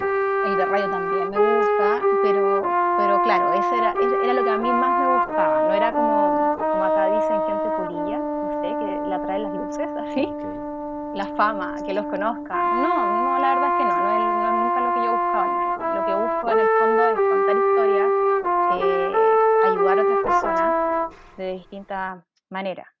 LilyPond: \new Staff \with { instrumentName = "trombone" } { \time 4/4 \tempo 4 = 91 g'2 gis'4 g'4 | f'2 g'4 f'4 | dis'4 d'4 dis'2 | d'1~ |
d'2. f'4~ | f'1 | e'4 a'4 g'2 | f'8 g'8 a'4 g'8. f'16 e'4 | }